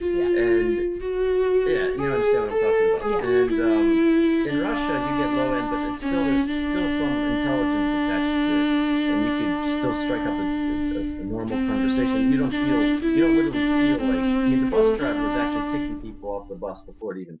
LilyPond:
\new Staff \with { instrumentName = "viola" } { \time 4/4 \tempo 4 = 120 f'2 fis'2 | gis'4 a'4 gis'8 fis'8 e'4~ | e'4 d'2. | cis'4 d'2.~ |
d'1~ | d'2. c'4~ | c'4 d'4 e'4 d'4 | c'4. a8 d'2 | }